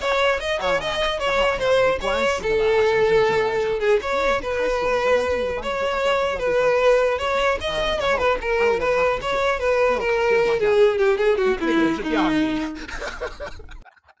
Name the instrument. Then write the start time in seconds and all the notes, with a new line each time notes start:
violin
0.00 C#5
0.40 D#5
0.60 C#5
0.80 D#5
1.19 C#5
1.59 C5
2.01 C#5
2.42 A4
3.79 G#4
4.01 C#5
4.42 B4
5.62 C#5
6.38 B4
7.18 C#5
7.60 D#5
7.99 C#5
8.17 B4
8.41 A#4
8.79 B4
9.21 C#5
9.59 B4
9.99 A#4
10.59 G#4
10.98 G4
11.18 G#4
11.37 F#4
11.60 E4
12.02 D#4